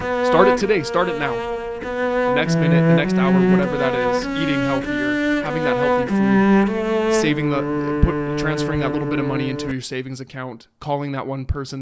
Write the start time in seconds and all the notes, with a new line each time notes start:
0.00 B3
0.60 A#3
1.83 B3
2.45 E3
3.03 F#3
3.63 B3
4.22 C#4
4.84 D4
5.46 B3
6.09 G3
6.67 A3
7.26 D3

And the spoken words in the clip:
Start it today. Start it now. The next minute, the next hour, whatever that is, eating healthier, having that healthy food saving the put transferring that little bit of money into your savings account, calling that one person